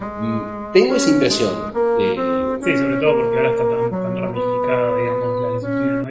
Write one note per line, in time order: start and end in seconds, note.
0.00 0.86 G#3
0.88 1.29 C#4
1.29 1.72 G#3
1.73 2.15 A#3
2.15 2.59 C4
2.60 3.04 C#4
3.05 3.90 A#3
3.90 4.32 F#3
4.32 5.61 B3
5.61 6.04 C#4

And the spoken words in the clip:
Mm, Tengo esa impresión. de- Sí, sobre todo porque ahora está tan, tan ramificada, digamos, la disciplina, ¿no?